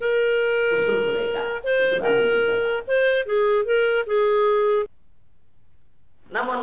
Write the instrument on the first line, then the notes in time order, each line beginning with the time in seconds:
clarinet
0.00 A#4
1.63 C5
2.01 A#4
2.87 C5
3.26 G#4
3.64 A#4
4.06 G#4